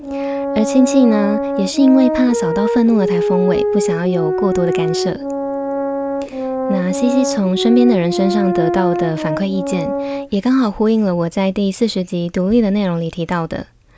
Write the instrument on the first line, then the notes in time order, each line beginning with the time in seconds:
horn
0.00 C#4
1.71 D#4
2.29 A#4
2.86 G#4
4.00 F#4
5.14 C#4
6.30 C4
6.83 C#4
7.43 F#4
7.99 F4
9.13 D#4
9.43 C#4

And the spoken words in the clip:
而亲戚呢，也是因为怕扫到愤怒的台风尾，不想要有过多的干涉。那 CC 从身边的人身上得到的反馈意见，也刚好呼应了我在第四十集独立的内容里提到的。